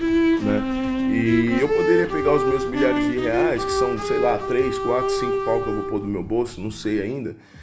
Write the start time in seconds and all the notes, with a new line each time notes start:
0.00 E4
0.41 C4
1.25 E4
1.48 C4
1.64 A4
2.09 G4
2.73 D4
3.18 D#4
3.31 F4
3.57 G4
3.97 G#4
4.39 G4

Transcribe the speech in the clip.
né? E eu poderia pegar os meus milhares de reais, que são, sei lá, 3, 4, 5 pau que eu vou pôr do meu bolso, não sei ainda,